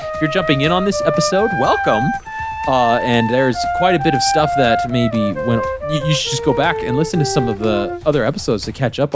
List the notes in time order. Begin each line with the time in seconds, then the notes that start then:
0.00 D#5
0.91 D5
1.31 G5
2.24 A5
3.53 F5
3.98 G5
4.43 F5
4.89 E5
5.11 D5
5.34 C5
5.79 D5
5.99 C5
6.24 A#4
6.67 A4
7.12 G4
7.58 F4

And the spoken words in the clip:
if you're jumping in on this episode, welcome. Uh, and there's quite a bit of stuff that maybe when you, you should just go back and listen to some of the other episodes to catch up